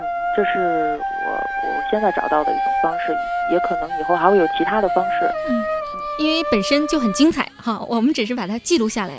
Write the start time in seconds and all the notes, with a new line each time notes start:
0.00 F5
0.97 G5
1.93 G#5
2.42 G5
2.90 F5
3.88 G5
4.85 F5
5.33 D#5
5.81 D5